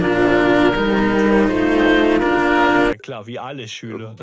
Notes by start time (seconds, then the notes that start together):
0.00 A#2 D4 F4 A#4
0.75 G3 D#4 A#4
1.48 A3 F4 C5
2.19 A#3 D4 A#4